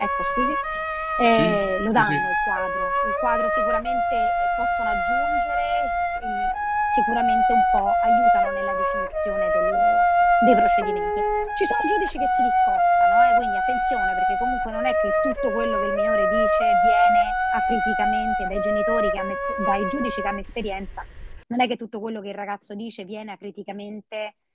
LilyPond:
\new Staff \with { instrumentName = "flute" } { \time 4/4 \tempo 4 = 94 cis''4 dis''2 gis''4 | cis''4 dis''4 f''2~ | f''4.~ f''16 fis''8 gis''4 fis''8.~ | fis''16 f''4 cis''4 dis''4 f''8.~ |
f''4 gis'4 gis''4 fis''4 | f''4 fis''2 dis''4 | cis''4 dis''4 f''4 fis''4~ | fis''4 dis''4 cis''2 | }